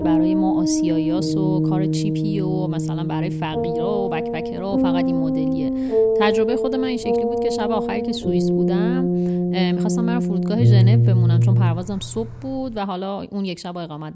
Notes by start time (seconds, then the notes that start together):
0.00 D#4
1.17 D#3
3.53 A#3
4.71 C4
5.89 A3
7.03 A#3
8.24 F3
10.58 A#2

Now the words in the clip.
برای ما آسیاییاس و کار چیپی و مثلا برای فقیرا و بکبکرا و فقط این مدلیه. تجربه خود من این شکلی بود که شب آخری که سوئیس بودم می‌خواستم برم فرودگاه ژنو بمونم چون پروازم صبح بود و حالا اون یک شب اقامت